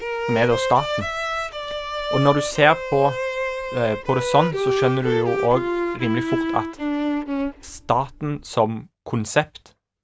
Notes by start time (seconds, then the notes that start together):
0.00 A#4
0.50 C5
0.76 D5
1.01 E5
1.52 D5
2.53 C5
4.05 B4
4.52 G4
5.03 A4
5.25 G4
5.52 F4
5.99 E4
6.78 D4
7.26 C#4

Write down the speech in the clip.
som er da staten. Og når du ser på, eh, på det sånn, så skjønner du jo òg rimelig fort at staten som konsept